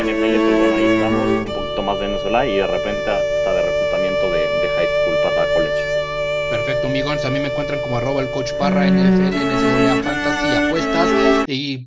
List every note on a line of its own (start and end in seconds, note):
0.00 0.74 A3
0.00 1.09 E4
0.00 11.07 A4
0.00 1.46 C#5
0.76 1.46 A2
1.10 1.46 G4
1.46 8.60 D3
1.46 9.32 F#4
1.46 9.30 D5
8.61 9.32 F#3
9.30 10.03 A3
9.30 10.04 C#4
9.30 10.02 E5
10.02 10.75 D4
10.02 10.77 D4
10.02 10.74 F#5
10.75 11.46 A3
10.75 11.46 C#4
10.75 11.46 E5
11.09 11.45 G4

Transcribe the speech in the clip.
NFL, pues bueno, ahí estamos, un poquito más de NSLA y de repente hasta de reclutamiento de, de high school para college. Perfecto, amigos. A mí me encuentran como arroba el coach Parra, NFL, NSAA Fantasy, apuestas. Y